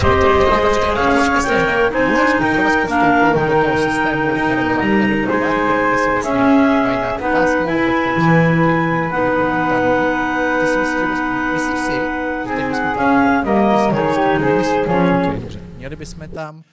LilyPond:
<<
  \new Staff \with { instrumentName = "clarinet" } { \time 4/4 \tempo 4 = 125 dis''2 f''4 g''4 | gis''4 g''4 f''4 g''4~ | g''2 ais''4 gis''4~ | gis''4 e''2 fis''4 |
gis''2. fis''4~ | fis''1~ | fis''2 gis''8 fis''8 f''4 | dis''4 cis''4 c''4 cis''4 | }
  \new Staff \with { instrumentName = "flute" } { \time 4/4 c''2 cis''2 | c''4 ais'2.~ | ais'2. c''4~ | c''4 gis'2 b'4~ |
b'1~ | b'1~ | b'2 gis'2 | ais'4 gis'8 g'8 gis'2 | }
  \new Staff \with { instrumentName = "clarinet" } { \time 4/4 g'4 gis'2 ais'4 | dis'2 d'4 dis'4~ | dis'1~ | dis'4 cis'2 dis'4 |
e'2. dis'4~ | dis'1~ | dis'2. cis'4 | ais4 dis'2 cis'4 | }
  \new Staff \with { instrumentName = "double bass" } { \time 4/4 c'4 gis4 cis'4 c'8 ais8 | c'8 d'8 dis'4 ais4 dis4~ | dis4 dis'4 g4 gis4~ | gis4 cis'2 b4 |
e'4 e2 b4~ | b1~ | b2 c'4 cis'4 | g4 dis4 gis4 f4 | }
>>